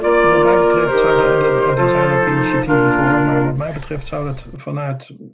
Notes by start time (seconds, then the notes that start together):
0.00 A#3 F4 D5
0.45 A#4
0.87 D#3 G4 C5
1.76 F3 F4 A4
2.22 D#4
2.65 A#2 D4 F4 A#4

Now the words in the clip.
Wat mij betreft zouden, en, en daar zijn ook initiatieven voor, maar wat mij betreft zou het vanuit,